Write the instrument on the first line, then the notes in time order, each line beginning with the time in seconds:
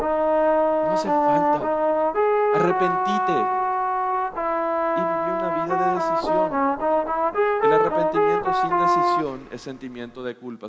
trombone
0.00 D#4
1.05 D4
1.61 D#4
2.14 G#4
2.69 F#4
4.35 E4
5.69 F#4
5.96 E4
6.26 D#4
6.50 C#4
6.80 D#4
7.06 E4
7.34 G#4
7.60 A4
7.90 D#4
8.13 G#4
8.44 F#4
8.70 F4